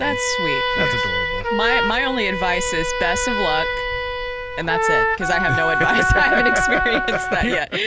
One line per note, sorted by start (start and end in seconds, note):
0.00 1.44 B4
1.44 1.93 A#4
1.93 4.64 B4
4.68 5.17 A4
5.20 7.62 F#4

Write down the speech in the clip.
That's sweet. that's Yes. adorable. My my only advice is best of luck, and that's it. Because I have no advice. I haven't experienced that yet.